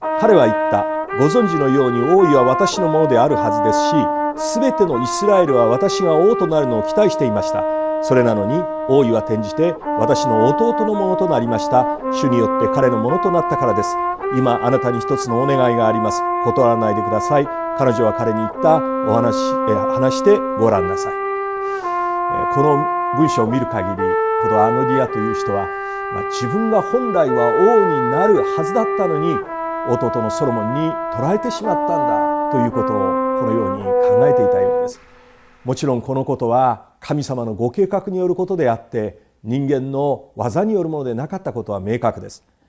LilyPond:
\new Staff \with { instrumentName = "trombone" } { \time 4/4 \tempo 4 = 55 dis'4 g'4 f'8 dis'8 d'4 | dis'8 f'8 g'4 dis'2~ | dis'4 d'4 dis'8 d'8 c'4 | f'4 g'4 f'2 |
e'4 c'2 g'4 | f'4. e'8 a'4 g'4~ | g'4 a'4 g'4 e'4~ | e'4 d'4 c'4 b4 | }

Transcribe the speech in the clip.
彼は言ったご存知のように王位は私のものであるはずですしすべてのイスラエルは私が王となるのを期待していました。それなのに王位は転じて私の弟のものとなりました主によって彼のものとなったからです今あなたに一つのお願いがあります。断らないでください。彼女は彼に言ったお話え話してごらんなさい。この文章を見る限りこのアノディアという人は、まあ、自分が本来は王になるはずだったのに弟のソロモンに捕らえてしまったんだということをこのように考えていたようです。もちろんこのことは神様のご計画によることであって人間の技によるものでなかったことは明確です。